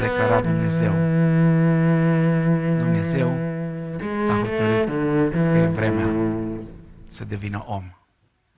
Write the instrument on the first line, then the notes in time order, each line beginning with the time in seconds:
cello
0.00 B3
0.43 E3
4.01 G#3
4.45 A3
4.87 D3
5.34 E3
5.75 A2